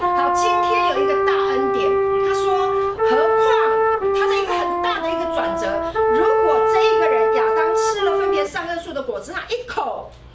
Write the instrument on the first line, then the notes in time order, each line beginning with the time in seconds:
trombone
0.00 F4
0.94 G4
2.97 A4
4.00 G4
4.47 F4
4.95 E4
5.94 A4
7.98 G4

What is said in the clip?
好，今天有一个大恩典，他说，何况。他在一个很大的一个转折。如果这一个人亚当吃了分别善恶树的果子，他一口